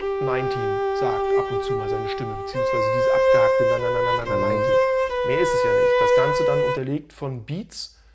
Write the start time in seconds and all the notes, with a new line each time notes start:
0.00 G4
2.53 C5
3.79 B4
4.25 C5
5.09 B4